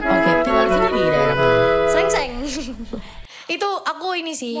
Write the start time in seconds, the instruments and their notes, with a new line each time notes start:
0.00 bassoon C#4, clarinet E4, oboe G#4, flute E5
0.21 bassoon B3
0.45 bassoon A3, clarinet F#4, oboe C#5
0.68 bassoon F#3, oboe B4
0.78 oboe A4
0.89 bassoon B3, oboe B4, flute D#5
1.12 bassoon B2, clarinet G#4
1.23 clarinet A4
1.35 bassoon E3, clarinet G#4, flute E5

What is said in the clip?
Oke, tinggal di sini di daerah mana? Seng-seng. itu aku ini sih.